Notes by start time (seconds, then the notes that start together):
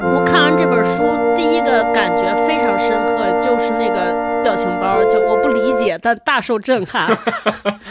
0.00 F3 C4 A4 F5
0.97 A#3 D4 A#4
4.91 A3 F4 C5